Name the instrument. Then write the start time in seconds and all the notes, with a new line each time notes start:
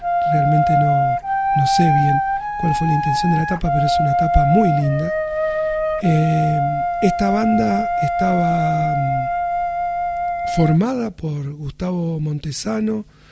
flute
0.00 F5
1.22 G5
2.38 G#5
3.63 F5
4.81 D#5
6.02 F5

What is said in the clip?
Realmente no, no sé bien cuál fue la intención de la tapa, pero es una tapa muy linda. Eh, esta banda estaba mm, formada por Gustavo Montesano,